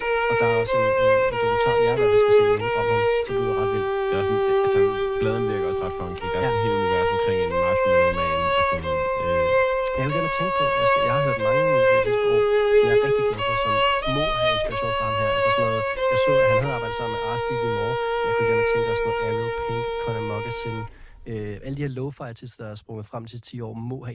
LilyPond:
\new Staff \with { instrumentName = "violin" } { \time 4/4 \tempo 4 = 92 ais'4 c''4 ais'4 gis'4 | ais'4 g'2.~ | g'4. ais'2 c''8~ | c''8 cis''4 c''2 cis''8~ |
cis''4. c''4 gis'4.~ | gis'8 cis''4 dis''4 cis''4.~ | cis''8 c''4 ais'2~ ais'8~ | ais'1 | }